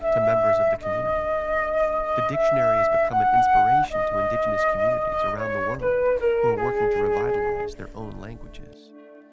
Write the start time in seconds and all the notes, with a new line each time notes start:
0.00 E5
0.81 D#5
2.32 E5
3.10 F#5
3.90 D#5
5.37 C#5
5.80 B4
6.20 A#4
6.57 G#4